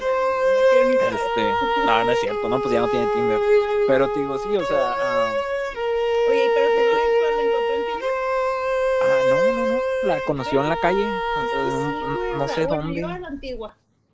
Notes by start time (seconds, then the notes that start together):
0.00 C5
1.12 A#4
2.28 G#4
4.59 C#5
5.74 A#4
8.00 C5
10.37 A#4